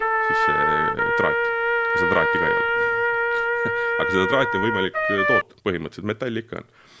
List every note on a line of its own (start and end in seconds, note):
0.00 0.97 A4
0.97 4.91 A#4
4.94 5.17 D#5
5.17 5.41 D5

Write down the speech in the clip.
siis see traat ja seda traati ka ei ole aga seda traati on võimalik toota, põhimõtteliselt metall ikka on.